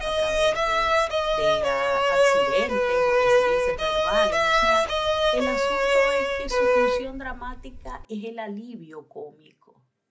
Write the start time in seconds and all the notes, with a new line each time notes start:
0.00 D#5
0.55 E5
1.10 D#5
1.63 C#5
2.68 B4
3.78 D#5
4.32 E5
4.88 D#5
5.39 C#5
6.50 B4